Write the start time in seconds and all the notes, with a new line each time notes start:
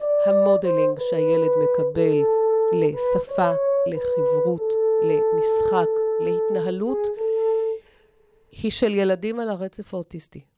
0.00 D5
0.63 C5
0.97 B4
1.94 A4
2.92 B4
3.27 C#5
3.93 B4
4.57 A4
6.85 G#4
7.16 A4